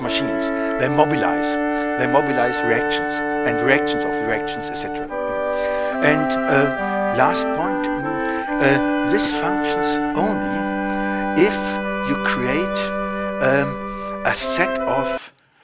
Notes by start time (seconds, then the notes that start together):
0.00 C#4 E4 A4 E5
0.83 D4 F#5
2.53 D3
5.08 B3 G4 D5
5.90 C4 E5
6.76 G3 B3 D5
7.16 A3 C4
7.58 B3 D4 G5
8.01 C4 E4 A4
8.46 D4 B4
9.29 D3 A4 F#5
10.13 G3 B4 G5
11.83 G4 D5
14.37 C4 C5 E5
14.79 B4